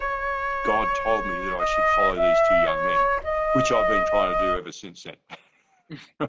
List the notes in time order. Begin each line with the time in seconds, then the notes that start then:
0.00 C#5
1.58 D#5
2.16 E5
2.66 C#5
3.23 D#5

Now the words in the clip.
God told me that I should follow these two young men, which I've been trying to do ever since then.